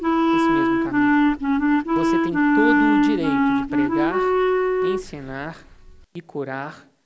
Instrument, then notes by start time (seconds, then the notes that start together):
clarinet
0.00 E4
0.89 D4
1.40 C#4
1.58 D4
1.85 E4
2.31 D4
3.19 C#4
3.69 D4
3.87 E4
4.09 F#4